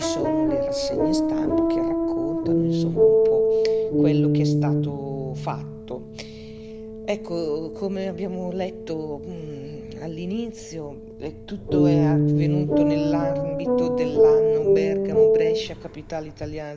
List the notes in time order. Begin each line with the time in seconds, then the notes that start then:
0.00 E4
0.24 D#4
0.48 C#4
0.99 D#4
1.48 E4
2.44 E3
2.95 A3
3.90 D3
4.87 A3
11.71 D3
12.70 D4
13.18 C#4
13.65 B3
14.14 A3
14.63 G3
15.12 A3